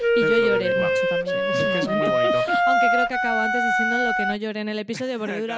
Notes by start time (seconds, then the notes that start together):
0.00 A#4
0.61 C5
1.26 C#5
1.86 D#5
2.46 F5
3.11 F#5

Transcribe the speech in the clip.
Y yo lloré mucho también en Es ese que es muy momento. bonito. Aunque creo que acabo antes diciendo lo que no lloré en el episodio, porque dura